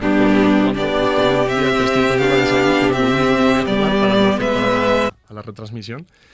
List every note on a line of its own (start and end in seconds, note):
0.00 0.76 G3
0.00 0.74 B3
0.00 0.73 D4
0.00 0.75 G4
0.73 1.46 B3
0.73 1.46 D4
0.73 4.39 G4
0.73 1.48 D5
1.46 2.19 C4
1.46 2.17 C4
1.46 2.18 E5
2.17 2.90 B3
2.17 2.94 D4
2.17 2.91 F5
2.92 3.65 C4
2.92 3.65 E5
3.65 4.37 G3
3.65 5.10 B3
3.65 4.39 D5
4.37 5.10 G#3
4.37 5.10 B4
4.37 5.10 E5